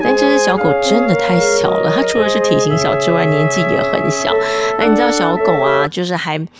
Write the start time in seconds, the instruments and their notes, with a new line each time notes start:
0.00 tuba G#3, trombone G#4, horn C5, trumpet G#5
0.56 tuba C#4, horn C#5, trumpet F5
0.83 tuba C4
1.08 tuba A#3, trombone A#4
1.37 tuba G#3
1.61 tuba F#3, trumpet D#5
2.14 tuba G#3, trombone G#4, horn C5
2.68 tuba C#3, horn C#5, trumpet E5
3.74 tuba C#4
4.28 tuba A3, trombone A4
4.79 tuba D4, horn D5, trumpet F#5
5.35 tuba A3, horn C#5, trumpet E5
5.61 trombone G4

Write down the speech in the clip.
但这只小狗真的太小了，它除了是体型小之外，年纪也很小。那你知道小狗啊，就是还